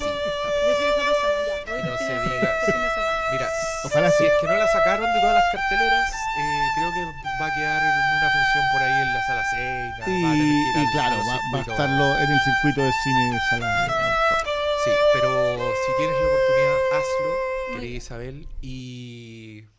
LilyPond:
\new Staff \with { instrumentName = "violin" } { \time 4/4 \tempo 4 = 108 d''2. e''4~ | e''2. d''4 | e''4 f''4 g''4 a''4~ | a''4 g''2.~ |
g''2 a''2~ | a''4 g''2 a''4 | g''8 f''8 e''4 d''2 | c''1 | }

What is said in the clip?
cine esta película. Yo soy esa persona, ya. Voy No este, se de, diga, este sí. fin de semana. Mira, Ojalá si sí. es que no la sacaron de todas las carteleras, eh, creo que va a quedar en una función por ahí en la sala Seina. va a tener que Y, ir y al- claro, va, va a estarlo en el circuito de cine de salas de autor. Sí, pero si tienes la oportunidad, hazlo, querida. Isabel. Y,